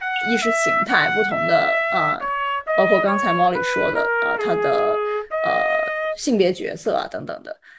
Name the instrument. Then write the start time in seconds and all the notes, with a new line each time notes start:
trumpet
0.00 F#5
0.41 E5
0.88 F#5
1.31 E5
2.20 C#5
2.67 D#5
3.06 C#5
3.54 B4
3.95 A#4
4.38 G#4
5.30 D#5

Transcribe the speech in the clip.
意识形态，不同的呃，包括刚才 Molly 说的呃，她的 呃。性别角色啊，等等的，